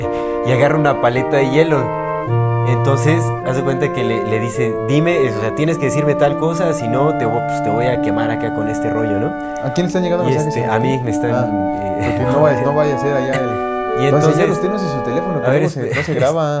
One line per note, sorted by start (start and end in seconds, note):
0.00 1.12 A#3
0.00 1.12 D4
0.00 1.11 F4
0.00 1.72 A#4
1.11 2.26 D#3
1.11 2.25 D#4
1.11 1.68 G4
1.71 2.26 A4
1.71 2.28 C5
2.25 3.39 A#2
2.25 4.52 F4
2.25 3.38 A#4
2.25 3.41 D5
3.38 3.95 F3
3.38 12.16 A4
3.38 4.53 C5
3.95 4.52 G3
4.52 5.09 A3
4.52 5.65 E4
4.52 5.66 C#5
5.10 5.67 G3
5.65 6.22 F3
5.65 9.89 D4
5.65 6.79 D5
6.22 6.79 E3
6.79 7.92 D3
6.79 7.91 F5
7.91 9.89 D4
7.91 9.89 F#5
9.89 11.02 A3
9.89 11.02 C#4
9.89 11.04 A5
11.02 12.72 D4
11.02 12.15 D4
11.02 12.19 F#5
12.15 13.85 B3
12.15 12.76 B4
12.15 13.32 G#5
12.75 13.29 E4
12.75 13.31 C#5
13.29 14.42 F#4
13.29 15.54 D5
13.29 14.45 F#5
13.87 14.41 A3
14.41 15.54 G#3
14.41 15.54 B3
14.41 15.54 G#5